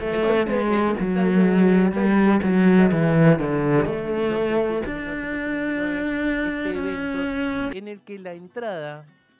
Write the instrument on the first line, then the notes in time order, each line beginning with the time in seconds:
cello
0.00 A3
0.46 G#3
0.99 F#3
1.91 G3
2.42 F#3
2.91 E3
3.39 D3
3.85 A3
4.86 D4
6.74 C#4